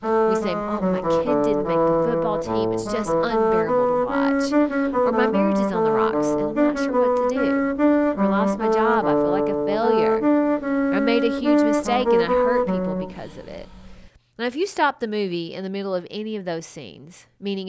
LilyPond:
\new Staff \with { instrumentName = "bassoon" } { \time 4/4 \tempo 4 = 147 a4 gis4 fis8 e8 d4 | e2 a,4 gis8 e8 | a4 b4 cis'4 d'8 cis'8 | b8 a8 g4 a4 d4 |
d'8 cis'8 b4 cis'4 d'4 | g4 a4 d2 | a4 d'4 cis'2 | d'4 gis8 ais8 b4 fis4 | }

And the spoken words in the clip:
We say, Oh, my kid didn't make the football team. It's just unbearable to watch. Or my marriage is on the rocks and I'm not sure what to do or I lost my job. I feel like a failure. Or I made a huge mistake and I hurt people because of it. Now, if you stopped the movie in the middle of any of those scenes, meaning